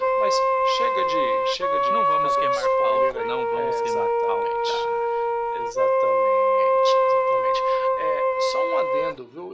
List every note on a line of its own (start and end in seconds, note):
0.00 1.57 C5
1.59 2.60 C#5
2.60 3.12 C5
3.14 5.74 A#4
5.74 9.14 C5